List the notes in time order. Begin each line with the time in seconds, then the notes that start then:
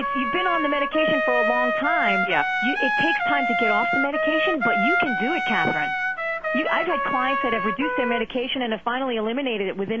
0.00 C#5
0.92 D#5
1.83 F5
2.29 F#5
2.75 G#5
3.19 F5
4.12 D#5
4.60 F5
5.05 F#5
6.16 E5
6.43 D#5
6.64 E5
6.88 C#5
7.80 B4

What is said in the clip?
It's you've been on the medication for a long time. Yeah. You, it takes time to get off the medication, but you can do it, Kathryn. You, I've had clients that have reduced their medication and have finally eliminated it within